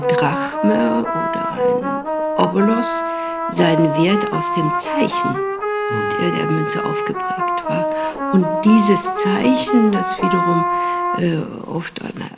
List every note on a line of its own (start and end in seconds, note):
0.00 0.25 B3
0.29 0.52 C#4
0.52 1.03 D#4
1.05 1.55 E4
1.55 1.80 B3
1.80 2.04 C#4
2.04 2.55 D#4
2.59 3.56 E4
3.56 4.07 D#4
4.09 4.33 G#4
4.33 4.84 F4
4.84 5.10 D#4
5.11 5.34 F4
5.34 5.59 G4
5.60 7.13 G#4
7.13 7.38 F#4
7.38 7.63 F4
7.63 8.14 D#4
8.17 8.40 C#4
8.40 8.66 D#4
8.66 9.04 F4
9.04 9.15 F#4
9.15 9.41 G#4
9.42 9.66 D#4
9.66 9.92 G#4
9.93 10.18 F#4
10.21 11.22 F4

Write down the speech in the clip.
Drachme oder ein Obolos seinen Wert aus dem Zeichen, der der Münze aufgeprägt war. Und dieses Zeichen, das wiederum äh, oft an